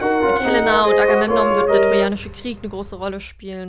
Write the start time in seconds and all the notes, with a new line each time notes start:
0.00 D#4 F#4 A#4 F#5
0.21 C#4 F4
0.38 C4 D#4 G#4
0.63 A#3 A#4
0.83 G#3 G#4 C5 D#5
1.07 F#4
1.26 A#3 F4 C#5
1.49 G#3
1.67 G3 A#4 D#5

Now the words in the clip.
mit Helena und Agamemnon wird der Trojanische Krieg eine große Rolle spielen.